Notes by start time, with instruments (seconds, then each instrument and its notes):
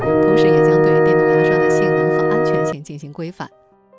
0.00 tuba D#3, trombone A#3, horn F#4, trumpet D#5